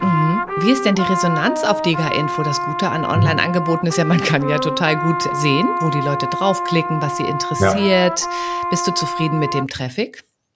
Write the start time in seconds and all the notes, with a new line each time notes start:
0.00 F4
0.48 G4
0.98 F4
1.44 D#4
1.93 F4
3.89 G4
4.38 C4
4.85 F4
7.76 E4
8.21 F4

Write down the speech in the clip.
Mhm. Wie ist denn die Resonanz auf DIGA-Info? Das Gute an Online-Angeboten ist ja, man kann ja total gut sehen, wo die Leute draufklicken, was sie interessiert. Ja. Bist du zufrieden mit dem Traffic?